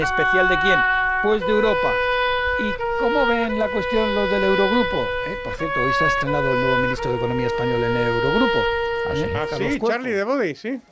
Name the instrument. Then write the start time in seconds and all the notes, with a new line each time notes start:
oboe
0.00 F#4
1.40 B4
2.78 A#4
3.48 B4
5.58 C#5
6.26 B4
6.97 A#4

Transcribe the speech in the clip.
especial de quién? Pues de Europa. ¿Y cómo ven la cuestión los del Eurogrupo? Eh, por cierto, hoy se ha estrenado el nuevo ministro de Economía español en el Eurogrupo. Ah, sí, ah, Charlie de Body, sí.